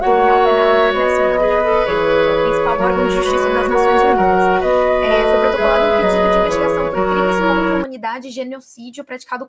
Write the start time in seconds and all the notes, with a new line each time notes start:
0.00 A#3 F#4 C#5 F#5
0.45 E5
0.92 B3 D#5
1.39 G#4 B4
1.63 A4
1.85 E3 G#4 C#5
2.77 F#3 F#4 A#4
3.24 G#3 B4
3.69 A#3 C#5 F#5
4.16 F#3 A#4
4.60 B3 B4 D#5
5.07 A3
5.53 G#3 G#4 E5
6.01 F#3 D#5
6.47 E3 C#5
6.92 F#3 F#4 A#4
7.38 E4